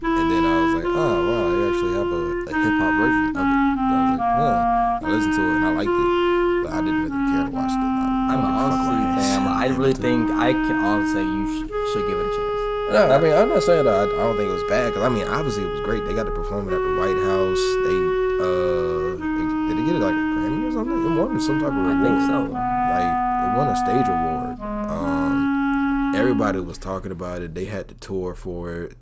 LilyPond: \new Staff \with { instrumentName = "clarinet" } { \time 4/4 \tempo 4 = 72 e'4 f'2 dis'4 | cis'8 c'8 ais4 dis'4 f'4 | dis'8 cis'8 c'2. | dis'2 gis'2~ |
gis'1 | fis'2. dis'4~ | dis'4 e'8 dis'8 cis'4 b4~ | b4. gis8 cis'2 | }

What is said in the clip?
and then I was like, oh wow, they actually have a, a hip hop version of it. I was like, well, I listened to it and I liked it, but I didn't really care to watch the. I, I'm honestly, fam, I really think I can honestly say you sh- should give it a chance. No, I mean I'm not saying that I, I don't think it was bad because I mean obviously it was great. They got to perform it at the White House. They uh it, did they get it like a Grammy or something? It won some type of reward. I think so. Like it won a stage award. Um, everybody was talking about it. They had the tour for it.